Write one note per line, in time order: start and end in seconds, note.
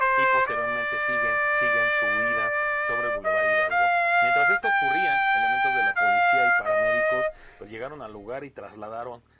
0.00 0.46 C5
0.46 3.21 D5
3.24 3.69 D#5
3.70 4.61 F5
4.62 5.95 G5
5.95 6.64 F5
6.64 7.33 D#5